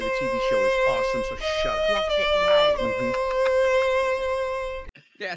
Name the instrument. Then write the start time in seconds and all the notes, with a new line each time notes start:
violin
0.00 C5
1.40 D#5
2.09 D5
2.76 C5